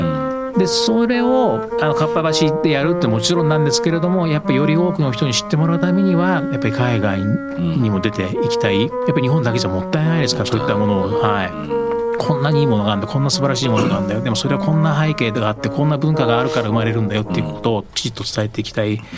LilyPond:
\new Staff \with { instrumentName = "bassoon" } { \time 4/4 \tempo 4 = 108 c'4 ais4 a4 ais4 | dis4 f4 ais4 gis4 | g4 gis4 cis'2~ | cis'2 gis4 ais4 |
b4 fis4 b,4 b4 | ais8 gis8 ais4 b8 ais8 gis4 | fis8 e8 fis4 g4 gis4 | cis4 dis4 dis,4 gis,4 | }